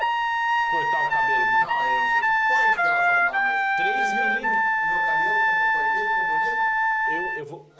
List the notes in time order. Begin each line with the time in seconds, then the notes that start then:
0.00 A#5
1.09 A5
1.67 A#5
2.21 A5
2.76 F5
3.32 G5
4.42 A5